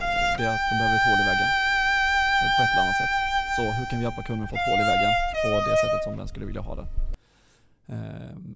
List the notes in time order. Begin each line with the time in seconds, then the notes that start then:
0.00 F5
0.37 G5
4.54 F5
5.33 D#5